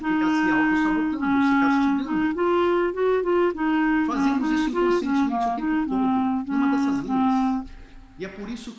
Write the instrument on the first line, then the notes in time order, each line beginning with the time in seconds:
clarinet
0.00 D#4
1.17 C#4
2.04 D#4
2.34 F4
2.93 F#4
3.23 F4
3.54 D#4
4.10 C#4
4.39 D#4
4.72 F4
5.01 C#4
5.29 A#3
5.57 D#4
5.86 C4
6.44 C#4
7.05 C4